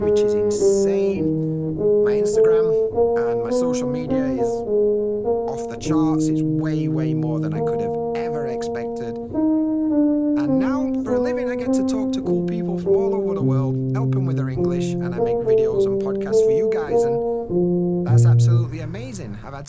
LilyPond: \new Staff \with { instrumentName = "tuba" } { \time 4/4 \tempo 4 = 103 gis4 g4 dis4 gis4 | a4 ais4 b4 c'8 ais8 | gis4 ais4 dis2~ | dis4 ais2. |
dis'4 d'4 c'4 b4 | c'4 f4 g4 c4~ | c4 f4 ais8 a8 g4 | a4 ais4 f4 ais,4 | }